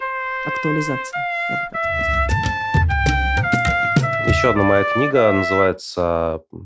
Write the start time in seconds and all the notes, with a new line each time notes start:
0.00 C5
1.12 F5
1.73 E5
2.28 A5
2.88 G5
3.43 F5
4.02 E5
4.55 D5
5.14 E5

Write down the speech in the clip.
Актуализация, я бы так сказала. Еще одна моя книга называется